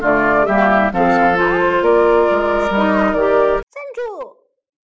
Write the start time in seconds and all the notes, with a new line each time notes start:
0.00 D3 A3 F4 D5
0.45 G3 A#3 G4 E5
0.92 F3 C4 A4 F5
1.34 F4 C5
1.81 A#3 A#4 D5
2.30 G#3
2.70 G3 D#5
2.76 D#4
3.13 D#3 G4 D5